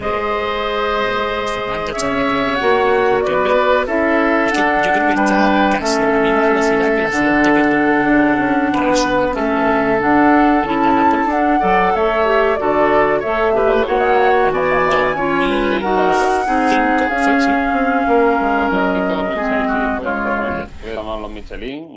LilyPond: <<
  \new Staff \with { instrumentName = "flute" } { \time 4/4 \tempo 4 = 93 dis''2. e''4 | fis''4 d''4 e''4 fis''4 | g''4 e''2 fis''4~ | fis''2~ fis''8 e''4 fis''8~ |
fis''8 a''4 fis''4 e''4 d''8~ | d''8 e''4 fis''4 gis''4.~ | gis''8 fis''2 f''4.~ | f''4 dis''2 cis''4 | }
  \new Staff \with { instrumentName = "oboe" } { \time 4/4 c''2. cis''4~ | cis''4 b'4 a'2 | b'4 a'2.~ | a'4. b'4 a'4.~ |
a'2 d''8 cis''4 a'8~ | a'8 cis''8 b'8 cis''4 d''4 cis''8 | b'8 ais'4 gis'2~ gis'8 | ais'2 gis'8 fis'8 f'4 | }
  \new Staff \with { instrumentName = "clarinet" } { \time 4/4 gis'1 | fis'2 e'4 d'4~ | d'4 cis'2 d'4~ | d'2~ d'8 cis'4 d'8~ |
d'8 e'4 d'8 a'4 g'8 fis'8~ | fis'8 a'8 g'8 fis'2 f'8~ | f'8 fis'4 dis'4 cis'4.~ | cis'2 c'4 gis4 | }
  \new Staff \with { instrumentName = "bassoon" } { \time 4/4 gis2. cis'4 | ais4 b4 cis'4 d'4 | g4 a2 d4~ | d8 d'8 cis'8 b4 a4 d'8~ |
d'8 cis'4 d'8 fis8 a4 d8~ | d8 a4 ais4 b4 cis'8~ | cis'8 dis'4 c'4 cis'4 c'8 | ais8 gis8 fis4 gis4 cis4 | }
>>